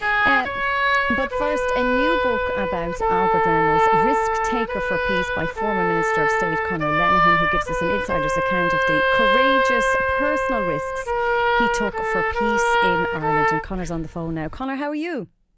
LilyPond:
\new Staff \with { instrumentName = "oboe" } { \time 4/4 \tempo 4 = 141 gis'4 cis''2 b'4~ | b'2. a'4~ | a'2. b'4~ | b'4 a'2. |
d''2 b'4 c''4~ | c''1~ | c''2 ais'2 | a'4 ais'2 a'4 | }